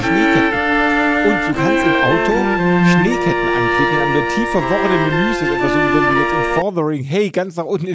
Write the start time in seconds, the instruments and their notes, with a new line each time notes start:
0.00 cello C#4, viola E4, oboe A4, trumpet G5
0.52 viola D4, cello D4, trumpet F5
1.54 cello C4, viola E4, oboe C5, trumpet G5
1.81 cello A#3
2.06 cello A3, viola F4, trumpet A5
2.33 cello G3, oboe A#4
2.57 cello F3, oboe C5
3.05 cello A#3, oboe D5, trumpet A#5
4.58 cello E4, viola G4, oboe C5
5.10 viola F4, cello F4, trumpet A5
5.59 cello D4, oboe D5
6.13 cello A#3, trumpet A#5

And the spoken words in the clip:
Schneeketten. Und du kannst im Auto Schneeketten anklicken in einem tief verworrenen Menüs. Das ist etwa so, wie wenn du jetzt in Forthering, hey, ganz nach unten in